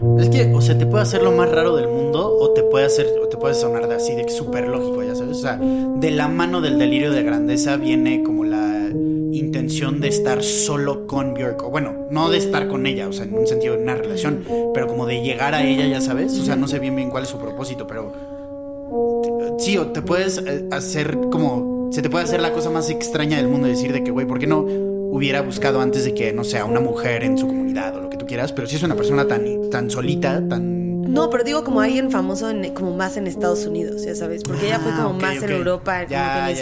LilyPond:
\new Staff \with { instrumentName = "tuba" } { \time 4/4 \tempo 4 = 54 ais,4 ais4 a4 ais4 | b4 c'4 d'4 dis'4 | dis4 gis4 cis'4 g4 | a4 ais4 c'4 cis'4~ |
cis'4 ais4 fis4 b4 | ais4 b4 g4 gis4 | ais8 c'8 cis'4 gis4 f4 | ais8 c'8 cis'4 gis4 cis4 | }